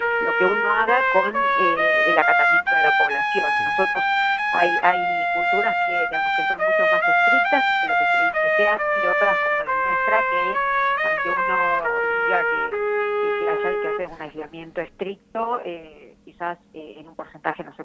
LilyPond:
\new Staff \with { instrumentName = "trumpet" } { \time 4/4 \tempo 4 = 137 ais'2 c''4 cis''4 | dis''4 f''4 g''4 gis''4~ | gis''4 g''4 gis''4 f''4~ | f''2 g''4 dis''4 |
f''4 g''4 f''4 dis''4 | d''2 c''2 | cis''4 dis''8 cis''8 c''4 ais'4~ | ais'4 gis'2. | }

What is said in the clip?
lo que uno haga con eh, el acatamiento de la población. Nosotros hay, hay culturas que digamos que son mucho más estrictas que lo que se dice se hace y otras como la nuestra que aunque uno diga que, que, haya que hacer un aislamiento estricto, eh, quizás eh, en un porcentaje no se